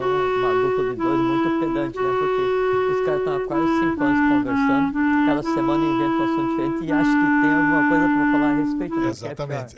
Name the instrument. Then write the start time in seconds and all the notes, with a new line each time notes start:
clarinet
0.00 F#4
0.95 E4
1.94 F#4
3.49 E4
3.96 D4
4.44 C#4
4.91 D4
5.42 E4
6.85 D4
8.88 E4